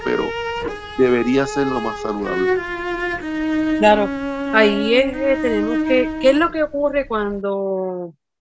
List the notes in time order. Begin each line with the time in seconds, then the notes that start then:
0.00 A#4
0.68 G#4
2.25 F#4
2.56 F4
3.20 D#4
3.86 C#4
5.12 D#4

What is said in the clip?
pero debería ser lo más saludable. Claro, ahí es, tenemos que, ¿qué es lo que ocurre cuando